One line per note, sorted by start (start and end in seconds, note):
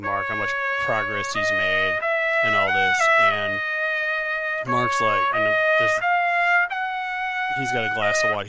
0.02 1.34 C#5
1.34 2.00 D#5
2.01 2.67 E5
2.67 3.00 F#5
3.00 3.32 E5
3.32 4.65 D#5
4.66 5.32 C#5
5.32 5.99 D#5
6.01 6.68 F5
6.70 8.01 F#5
8.01 8.34 D#5